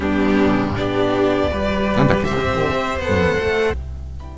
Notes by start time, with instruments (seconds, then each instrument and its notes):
0.00 cello G3, viola B3, violin D4 G4
0.76 cello B3, viola D4, violin G4 D5
1.50 cello G3, viola G4, violin B4
2.23 cello C4, violin C5 E5
2.99 cello B3, viola A4, violin F#5
3.40 cello A3